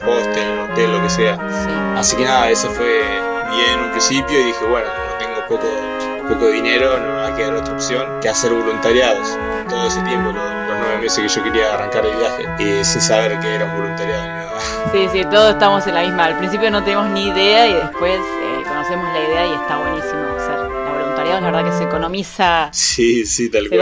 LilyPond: <<
  \new Staff \with { instrumentName = "clarinet" } { \time 4/4 \tempo 4 = 87 c''4 cis''4 dis''2 | f''2 cis''2 | dis''4 f''16 e''2~ e''8. | gis''2 a''4 gis''4 |
fis''4 dis''4 gis''2~ | gis''4 e''4 fis''2 | e''4 f''4 c'''4 a''4~ | a''4 g''8 f''8 e''4 d''4 | }
  \new Staff \with { instrumentName = "trumpet" } { \time 4/4 gis'2 ais'4 gis'4~ | gis'8 ais'8 c''4 ais'2 | gis'1 | cis''4. b'8 a'4 b'4 |
cis''4 b'2.~ | b'4 cis''4 a'2~ | a'2 c''2 | d''2 c''2 | }
  \new Staff \with { instrumentName = "trombone" } { \time 4/4 dis'4 f'4 dis'8 cis'8 c'4 | cis'4 c'4 f'4 fis'4 | dis'4 cis'2. | e'4 cis'4 fis'4 e'8 dis'8 |
cis'4 fis'4 e'2~ | e'2 d'2 | e'4 d'4 g'4 f'4~ | f'4 g'2 a'4 | }
  \new Staff \with { instrumentName = "cello" } { \time 4/4 gis4 f4 g4 gis4 | ais4 a4 ais2 | c'4 cis'4 cis2 | cis'4 a4 fis4 gis4 |
ais4 b4 e2~ | e4 a4 d4 d'4 | cis'4 d'4 e'4 f'8 e'8 | d'8 c'8 b4 c'4 f4 | }
>>